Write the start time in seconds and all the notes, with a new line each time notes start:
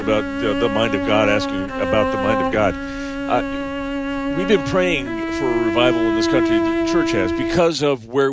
0.00 C#4
1.69 C4
2.55 C#4
5.06 E4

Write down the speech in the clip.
about uh, the mind of God, asking about the mind of God. Uh, we've been praying for a revival in this country, the church has, because of where